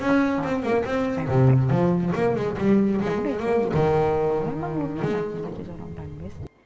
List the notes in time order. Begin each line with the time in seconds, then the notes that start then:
0.00 C#4
0.43 C4
0.62 A#3
0.84 C4
1.28 C3
1.69 F3
2.15 A#3
2.35 G#3
2.58 G3
3.01 G#3
3.39 A#3
3.73 D#3
5.01 G#3